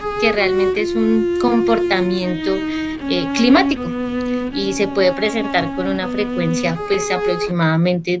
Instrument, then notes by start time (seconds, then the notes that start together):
viola
0.00 G#4
0.37 F#4
0.76 F4
2.22 D#4
3.00 C#4
3.75 B3
4.52 C#4
6.00 B3
6.75 G#4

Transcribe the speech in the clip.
que realmente es un comportamiento eh, climático, y se puede presentar con una frecuencia pues aproximadamente